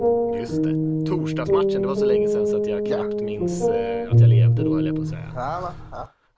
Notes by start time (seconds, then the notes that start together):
0.00 A#3
0.48 D#3
1.47 G3
1.94 G#3
3.39 F3
3.60 A#3
4.11 A#2
4.56 D#3